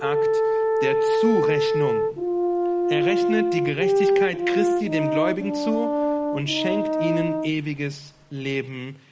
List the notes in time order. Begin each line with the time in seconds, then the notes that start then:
0.00 A4
2.16 F4
3.76 G4
4.31 F4
4.83 D#4
5.38 D4
6.45 D#4